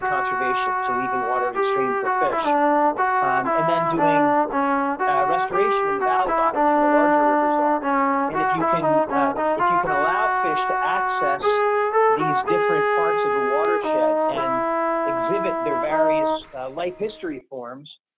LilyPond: \new Staff \with { instrumentName = "trombone" } { \time 4/4 \tempo 4 = 117 fis'2. g'4 | fis'8 e'16 d'4 fis'4 e'4 d'16~ | d'8. cis'4 fis'4 g'4 fis'16~ | fis'16 e'8 d'2~ d'8 cis'8.~ |
cis'16 fis'8 e'8 dis'8 cis'8 dis'8 f'8 fis'8.~ | fis'2~ fis'16 gis'4 a'8 fis'16~ | fis'16 gis'2~ gis'8. dis'4 | e'2. dis'4 | }